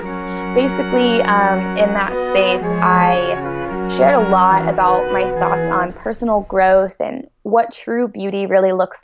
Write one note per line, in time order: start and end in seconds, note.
0.00 2.06 F#3
0.00 2.05 C#4
0.00 2.05 A#4
0.00 2.04 F#5
2.04 2.59 B3
2.04 2.60 B3
2.04 2.61 F#4
2.04 2.59 D#5
2.59 3.13 F3
2.59 3.13 G#3
2.59 3.16 G#4
2.59 3.43 C#5
3.13 3.68 C#3
3.13 4.79 C#4
3.13 3.44 F#4
3.43 3.71 F4
3.43 3.68 B4
3.68 4.49 F#3
3.68 5.61 F#4
3.68 4.77 A#4
4.49 4.76 E3
4.79 5.06 D#3
4.79 5.88 B3
4.79 5.33 B4
5.06 5.34 B2
5.35 5.89 E3
5.35 5.90 G#4
5.62 5.89 E4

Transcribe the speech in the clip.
basically, um, in that space, I shared a lot about my thoughts on personal growth and what true beauty really looks